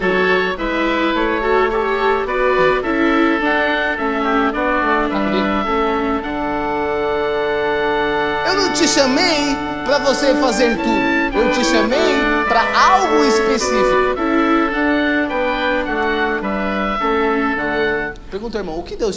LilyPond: <<
  \new Staff \with { instrumentName = "oboe" } { \time 4/4 \tempo 4 = 106 cis''4 e''4 cis''4 a'4 | d''4 e''4 fis''4 e''4 | d''4 e''2 fis''4~ | fis''1~ |
fis''2~ fis''8 g''8 a''4 | g''4 fis''4 e''2 | d''4 e''4 fis''4 g''4 | fis''4 e''2 fis''4 | }
  \new Staff \with { instrumentName = "oboe" } { \time 4/4 a'4 b'4. a'8 cis''4 | b'4 a'2~ a'8 g'8 | fis'4 b'4 a'2~ | a'1~ |
a'1 | b'8 cis''8 d''2 cis''4 | b'4 a'2 b'4 | fis'4 b'4 a'2 | }
  \new Staff \with { instrumentName = "viola" } { \time 4/4 fis'4 e'4. fis'8 g'4 | fis'4 e'4 d'4 cis'4 | d'2 cis'4 d'4~ | d'1~ |
d'2. e'4 | d'8 e'8 fis'8 d'8 b'4 a'4 | fis'4 e'4 d'2~ | d'2 cis'4 a4 | }
  \new Staff \with { instrumentName = "bassoon" } { \time 4/4 fis4 gis4 a2 | b4 cis'4 d'4 a4 | b8 a8 g4 a4 d4~ | d1~ |
d2 d'4 cis'4 | b4 a4 gis4 a4 | b4 cis'4 d'4 b4 | a4 g4 a4 d4 | }
>>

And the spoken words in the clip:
tudo. Está comigo? Eu não te chamei para você fazer tudo. Eu te chamei para algo específico. Pergunta, irmão, o que Deus